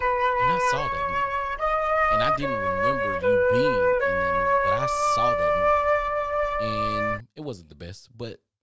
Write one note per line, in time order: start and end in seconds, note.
0.00 0.77 B4
0.77 1.57 C#5
1.58 2.38 D#5
2.41 3.21 C#5
3.21 4.00 B4
4.00 4.78 C#5
4.78 7.18 D5